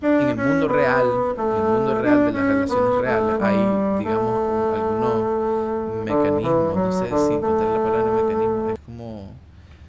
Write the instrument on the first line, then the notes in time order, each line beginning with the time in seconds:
bassoon
0.02 D4
0.36 C#4
0.66 B3
1.37 A3
2.03 D4
2.32 C#4
2.68 B3
3.05 A3
3.39 G3
4.03 A3
6.07 D3
6.41 E3
6.74 F#3
7.09 D3
7.41 A3